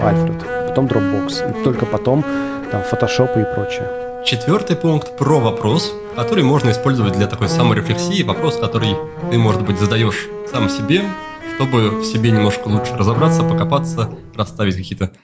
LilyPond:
\new Staff \with { instrumentName = "double bass" } { \time 4/4 \tempo 4 = 137 e4 b4 cis'4 b8 a8 | gis4 cis'4 b2~ | b1 | ais4 gis4 ais4 b4 |
b,4 e4 f4 ais4 | dis4 f8 fis8 gis2 | cis'4 dis'4 e'4 a4 | b4 b,4 e2 | }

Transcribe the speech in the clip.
Alfred, а потом Dropbox, и только потом там Photoshop и прочее. Четвертый пункт про вопрос, который можно использовать для такой саморефлексии, вопрос, который ты, может быть, задаешь сам себе чтобы в себе немножко лучше разобраться, покопаться, расставить какие-то